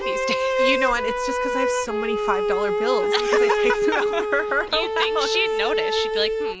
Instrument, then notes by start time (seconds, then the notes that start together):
violin
0.00 C5
0.94 B4
1.87 G#4
4.71 A4